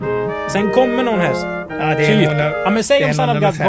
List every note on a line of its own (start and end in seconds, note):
0.00 0.57 G#3
0.00 1.10 D#4
0.00 0.57 G#4
0.00 0.28 C5
0.28 0.56 D5
0.57 1.11 G3
0.57 1.12 A#4
0.57 1.10 D#5
1.10 1.65 F3
1.10 1.66 G#3
1.10 1.40 C5
1.10 1.66 F5
1.40 1.68 D5
1.65 2.21 D#3
1.65 2.51 A#4
1.65 2.25 D#5
1.65 2.24 G5
2.24 2.80 A#3
2.24 2.80 D5
2.24 2.80 F5
2.51 2.79 G#4